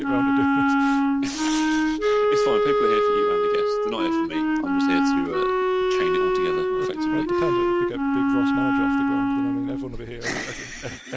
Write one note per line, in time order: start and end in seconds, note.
0.00 1.32 C#4
1.34 1.98 D#4
1.98 3.94 G#4
3.94 4.27 E4
4.29 4.62 D#4
4.62 5.27 C#4
5.30 6.92 F#4
6.92 7.25 D#4
7.25 7.91 F4
7.92 9.90 C#4